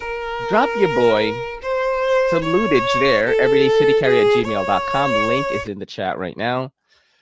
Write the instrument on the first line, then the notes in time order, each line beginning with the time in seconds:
violin
0.00 A#4
1.62 C5
2.41 C#5
3.27 A4
4.04 G#4
4.44 C#5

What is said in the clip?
drop your boy some lootage there, everydaycitycarry at gmail.com. Link is in the chat right now.